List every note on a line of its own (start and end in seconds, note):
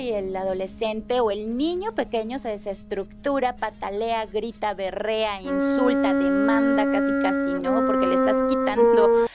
0.00 5.43 G#3
5.43 7.61 C#4
7.62 8.71 C4
8.75 9.27 A#3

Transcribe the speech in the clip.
y el adolescente o el niño pequeño se desestructura, patalea, grita, berrea, insulta, demanda casi casi, ¿no? Porque le estás quitando